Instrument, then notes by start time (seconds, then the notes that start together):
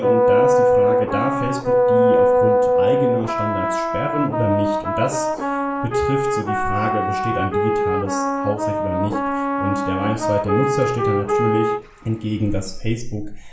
trombone
0.00 B3
1.09 C#4
1.63 B3
3.27 E4
4.31 D#4
4.83 E4
5.11 D#4
5.39 C#4
5.90 G#4
6.46 F#4
7.51 G#4
8.05 C#4
8.56 D#4
9.12 C#4
10.19 D#4
10.47 G#4
10.97 G4
11.27 G#4